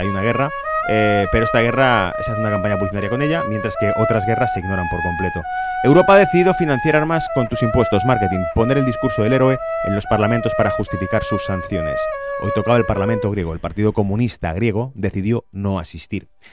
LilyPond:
\new Staff \with { instrumentName = "flute" } { \time 4/4 \tempo 4 = 144 cis''4. dis''8 f''4 dis''4 | cis''4 dis''2 cis''4~ | cis''4 e''4 fis''4 gis''4~ | gis''4 fis''2. |
gis''4 fis''8 e''8 dis''8 e''8 fis''4 | e''8 dis''2~ dis''8 e''4 | fis''8 e''8 dis''4 cis''2 | dis''4 cis''2 b'4 | }